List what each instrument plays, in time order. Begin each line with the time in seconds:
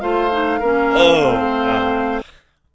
0.00 bassoon A3, clarinet F4, oboe C5, flute F5
0.30 clarinet D#4
0.59 bassoon A#3, clarinet C#4, oboe A#4
1.20 bassoon A3, clarinet C4, oboe C5